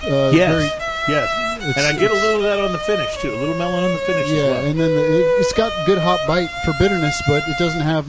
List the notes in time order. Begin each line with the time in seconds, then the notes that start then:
0.00 D#5
0.79 E5
1.60 F#5
1.97 E5
2.39 D#5
3.15 C#5
4.76 B4
5.53 D#5
6.28 F5